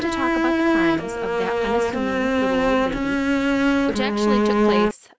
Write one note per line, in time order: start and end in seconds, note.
0.00 0.98 E4
0.98 1.93 A#3
1.93 2.91 C4
2.93 3.91 C#4
3.93 4.91 G#3